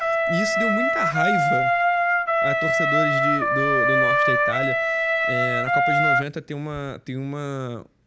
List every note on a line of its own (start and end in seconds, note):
0.00 1.13 E5
1.14 2.26 F5
2.26 3.39 E5
3.39 4.52 D5
4.52 5.65 E5
5.66 6.22 F5